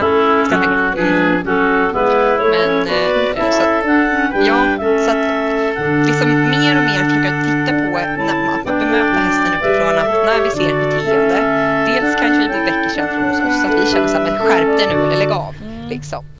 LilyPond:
<<
  \new Staff \with { instrumentName = "clarinet" } { \time 4/4 \tempo 4 = 125 a'2 b'4 a'4 | b'4 cis''4 d''4 e''4 | fis''4 g''4 e''2 | fis''1~ |
fis''8 g''8 a''4 g''2 | e''2 d''4 e''4~ | e''4 fis''4 g''4 fis''4~ | fis''4 e''4. d''4. | }
  \new Staff \with { instrumentName = "oboe" } { \time 4/4 e'4 fis'4 gis'4 fis'4 | e'2 b'4 a'4~ | a'4 b'4 a'2~ | a'1~ |
a'2 d''2~ | d''4 cis''4 a'2~ | a'1 | b'2 a'2 | }
  \new Staff \with { instrumentName = "clarinet" } { \time 4/4 cis'2 d'4 cis'4 | b4 a8 cis'8 fis'4 e'4 | d'8 cis'8 d'4 cis'2 | d'1~ |
d'4 e'4 d'2 | b'4 a'8 g'8 fis'4 cis'4~ | cis'4 d'4 e'4 d'4~ | d'2 cis'4 fis'4 | }
  \new Staff \with { instrumentName = "tuba" } { \time 4/4 a4 fis4 f4 fis4 | gis4 a4 b4 cis'4 | d'4 g4 a2 | d1 |
d'4 cis'4 b8 a8 fis4 | g4 a4 d4 a4~ | a4 d'4 cis'4 d'8 cis'8 | b8 a8 g4 a4 d4 | }
>>